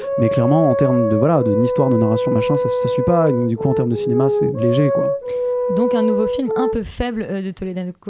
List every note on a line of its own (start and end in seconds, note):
0.00 1.29 C#5
1.29 3.55 B4
3.56 3.88 A4
3.91 4.53 G#4
4.53 5.18 C#5
5.21 6.45 B4
6.45 6.77 A4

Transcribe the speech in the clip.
Mais clairement, en termes de voilà, d'une histoire, de narration, machin, ça, ça suit pas. Et donc, du coup, en termes de cinéma, c'est léger, quoi. Donc un nouveau film un peu faible euh, de, Toledano,